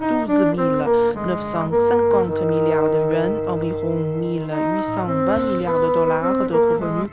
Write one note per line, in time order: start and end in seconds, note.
0.00 0.27 D#4
0.27 0.55 D4
0.56 0.84 C4
0.84 1.12 A#3
1.14 1.70 G#3
1.70 2.26 A#3
2.26 4.49 D#3
4.49 5.06 D#4
5.06 5.62 C4
5.64 6.20 B3
6.20 6.48 C4
6.52 6.78 A#3
6.78 7.05 G#3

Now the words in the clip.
12 950 milliards de yuan, environ 1 820 milliards de dollars de revenus